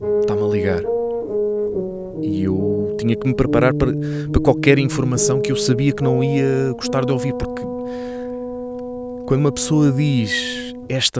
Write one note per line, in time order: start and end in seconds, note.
0.00 0.83 G#3
0.83 1.26 A#3
1.28 1.71 G#3
1.74 2.14 F#3
2.14 2.57 D#3
2.57 3.42 G#3
3.44 4.27 D3
4.27 5.13 D#3
5.15 6.00 G#3
6.00 6.82 A#3
6.82 10.89 B3